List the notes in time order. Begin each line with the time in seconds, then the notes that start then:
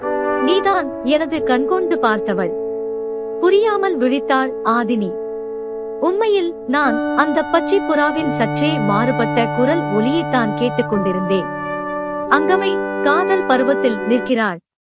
0.00 B3 D4 G4 D5
0.65 C#4 E4 E5
1.36 A3 A4
6.82 D4 F#5
8.17 D3
10.92 F#3 D5
12.26 G3 G4 B4
13.96 F#4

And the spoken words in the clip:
நீதான் எனது கண்கொண்டு பார்த்தவள். புரியாமல் விழித்தாள் ஆதினி. உண்மையில் நான் அந்த பச்சை புறாவின் சற்றே மாறுபட்ட குரல் ஒலியைத்தான் கேட்டுக்கொண்டிருந்தேன் அங்கவை காதல் பருவத்தில் நிற்கிறாள்.